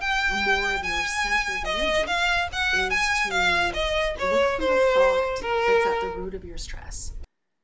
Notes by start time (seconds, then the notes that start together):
0.00 G5
0.82 G#5
1.64 D#5
2.06 F5
2.52 F#5
2.90 G#5
3.30 F5
3.73 D#5
4.19 C#5
4.59 C5
5.41 A#4